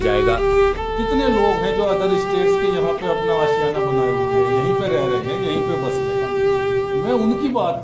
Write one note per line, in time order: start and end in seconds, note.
0.00 0.37 F#4
0.37 0.74 G4
0.76 1.86 A4
1.86 2.99 G4
3.01 3.74 A4
3.74 4.86 G4
4.86 5.23 F#4
5.23 7.48 G4